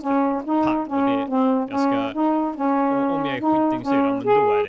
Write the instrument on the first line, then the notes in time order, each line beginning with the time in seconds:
saxophone
0.00 C#4
0.44 D#4
0.86 C#4
1.28 C4
1.68 C#4
2.12 D#4
2.54 C#4
3.38 D#4
3.81 C#4
4.23 G#4